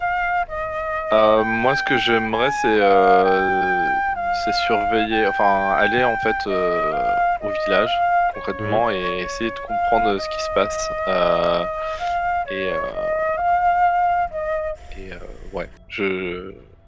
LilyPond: \new Staff \with { instrumentName = "flute" } { \time 4/4 \tempo 4 = 130 f''4 dis''2 g''4~ | g''4 gis''4 f''4 g''4~ | g''4 f''2 g''4~ | g''2 dis''4 f''4 |
dis''4 f''4 cis''2~ | cis''4 f''4 dis''2~ | dis''2 f''4 cis''4 | dis''4 f''2 dis''4 | }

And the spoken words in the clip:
Euh, moi, ce que j'aimerais, c'est euh, c'est surveiller, enfin, aller en fait euh, au village concrètement et essayer de comprendre ce qui se passe. Euh, et euh, et euh, ouais, je